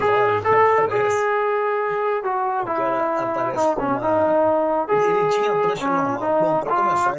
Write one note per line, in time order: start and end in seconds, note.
0.00 0.42 G#4
0.44 0.89 A4
0.90 2.23 G#4
2.23 2.66 F#4
2.66 3.54 E4
3.54 3.77 D#4
3.79 4.01 C#4
4.01 4.87 D#4
4.87 5.76 G#4
5.79 6.20 C#4
6.20 6.65 D#4
6.69 7.14 F4